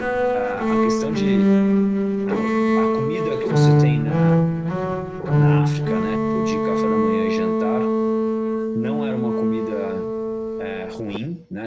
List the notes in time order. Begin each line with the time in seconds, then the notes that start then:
0.00 B3
0.59 A3
1.13 G3
2.34 A3
3.50 D3
4.10 E3
4.68 F#3
5.28 D3
5.85 A3